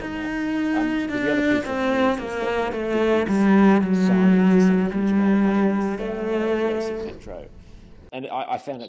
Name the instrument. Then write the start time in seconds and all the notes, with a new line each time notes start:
cello
0.00 D#4
1.09 D4
1.65 C4
2.18 A#3
2.72 A3
3.28 G3
3.81 F#3
4.91 G3
5.98 A3